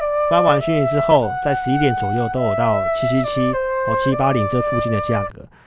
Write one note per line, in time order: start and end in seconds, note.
0.00 0.59 D5
0.59 1.18 E5
1.21 2.35 F#5
2.35 3.23 E5
3.23 3.52 D5
3.52 4.11 C5
4.11 5.29 D5